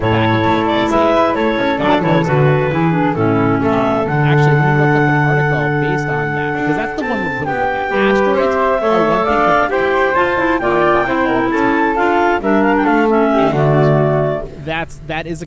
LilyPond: <<
  \new Staff \with { instrumentName = "clarinet" } { \time 4/4 \tempo 4 = 133 cis''4. d''8 e''4 cis''4 | d''8 cis''8 b'2 a'4 | e''4 fis''2.~ | fis''2.~ fis''8 a''8~ |
a''8 g''2 e''4.~ | e''8 f''4 g''4 a''4 g''8~ | g''4. a''4 f''4 e''8 | f''16 g''16 f''8 e''4 d''2 | }
  \new Staff \with { instrumentName = "flute" } { \time 4/4 a'2 b'4 a'4~ | a'2 gis'4 e'4 | a'1~ | a'1~ |
a'8 g'4 b'4 c''4 cis''8~ | cis''8 d''4 c''2 d''8~ | d''8 c''8 ais'8 a'2 ais'8~ | ais'8 a'4 g'8 fis'2 | }
  \new Staff \with { instrumentName = "clarinet" } { \time 4/4 e'1 | d'8 e'8 fis'4 e'8 d'8 cis'4~ | cis'4 d'2.~ | d'1~ |
d'4. g'2 a'8~ | a'4. g'4 f'8 e'8 f'8~ | f'8 e'2 f'4 d'8~ | d'4 cis'4 a2 | }
  \new Staff \with { instrumentName = "double bass" } { \time 4/4 a,4 a4 gis4 a8 cis'8 | fis8 e8 d4 e4 a,4 | a4 d2.~ | d2~ d8 d'4 c'8~ |
c'8 b4 g4 c'4 a8~ | a8 d'4 e'4 f'4 ais8~ | ais8 c'4 cis'4 d'4 g8~ | g8 a4. d2 | }
>>